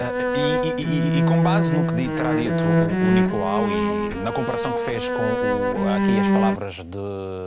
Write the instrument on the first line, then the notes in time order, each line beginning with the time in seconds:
cello
0.00 B3
0.83 E3
2.04 D#3
2.48 E3
2.90 F#3
3.29 G#3
4.13 A#3
4.94 B3
5.75 G3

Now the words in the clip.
e, e, e, com base no que terá dito o, o, Nicolau e na comparação que fez com o, aqui as palavras de,